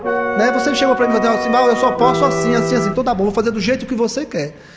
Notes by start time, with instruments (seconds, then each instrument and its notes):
0.00 tuba A#3, trombone F#4, horn C#5, trumpet F#5
0.98 tuba B3, horn B4, trumpet D#5
1.95 tuba E3, trombone G4, trumpet E5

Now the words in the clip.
né? Você chegou para mim e falou assim, eu só posso assim, assim, assim. Então tá bom, vou fazer do jeito que você quer.